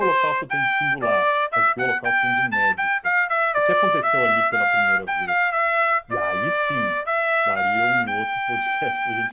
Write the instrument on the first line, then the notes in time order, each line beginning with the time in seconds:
trumpet
0.00 C5
0.49 G5
1.01 D5
1.51 E5
1.78 F#5
2.04 G5
2.51 A5
2.77 G5
3.04 F5
3.29 E5
3.54 D5
4.02 E5
4.51 F5
5.06 G5
5.27 F5
5.52 E5
6.09 D5
7.06 E5
7.56 F5
8.06 G5